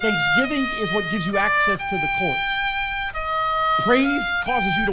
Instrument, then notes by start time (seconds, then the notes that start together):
oboe
0.00 F5
0.43 D#5
1.32 D5
1.78 G5
3.13 D#5
4.03 F5
4.45 G5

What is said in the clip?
thanksgiving is what gives you access to the court. Praise causes you to